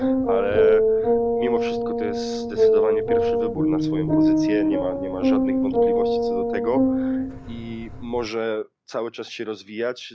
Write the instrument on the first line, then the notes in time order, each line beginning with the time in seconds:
tuba
0.00 C4
0.25 A#3
0.53 A3
1.03 A#3
2.55 A3
3.07 A#3
3.55 D#3
4.08 D#4
4.70 C#4
5.21 C4
5.73 A#3
6.74 C4